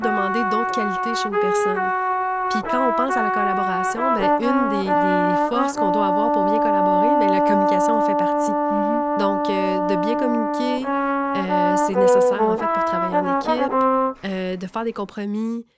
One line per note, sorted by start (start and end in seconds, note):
0.01 1.32 F#4
1.32 1.75 G#4
1.75 2.64 F#4
2.65 3.08 E4
3.08 3.96 F#4
3.97 4.19 E4
4.21 4.41 D4
4.41 4.85 C#4
4.85 5.51 D4
5.53 5.74 C#4
5.74 10.82 D4
10.82 11.47 C#4
11.47 11.91 D4
11.93 12.36 B3
12.36 12.58 A3
12.59 13.11 E4
13.11 13.22 D4
13.22 13.44 C#4
13.45 13.56 D#4
13.57 13.68 C#4
13.70 14.14 C4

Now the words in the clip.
demander d'autres qualités chez une personne. Puis quand on pense à la collaboration, ben une des, forces qu'on doit avoir pour bien collaborer, ben la communication en fait partie. Mm-hmm. Donc, euh, de bien communiquer, euh, c'est nécessaire en fait pour travailler en équipe, euh, de faire des compromis,